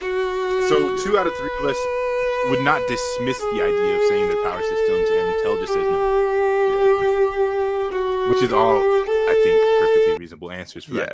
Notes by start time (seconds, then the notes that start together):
0.01 F#4
1.14 B4
3.39 G#4
4.54 A4
5.67 G4
7.91 F#4
8.50 G4
9.06 A4